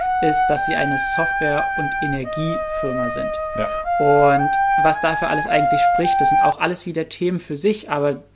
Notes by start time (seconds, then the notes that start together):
0.00 F#5
0.55 G5
2.23 D#5
3.84 F5
4.38 G5
4.92 G#5
5.47 F5
6.02 G5